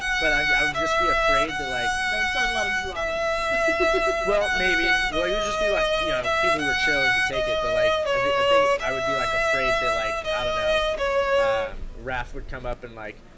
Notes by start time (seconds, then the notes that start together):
0.00 F#5
0.74 E5
1.48 F#5
2.95 E5
4.40 F#5
5.12 D#5
6.24 E5
6.59 F#5
7.32 D#5
8.05 C#5
8.79 E5
10.24 D#5
10.97 C#5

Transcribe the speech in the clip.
But I, I would just be afraid that like that would start a lot of drama. Well, just maybe. Like, it would just be like, you know, people who were chill and could take it. But, like, I, th- I think I would be, like, afraid that, like, I don't know, um, Raph would come up and, like,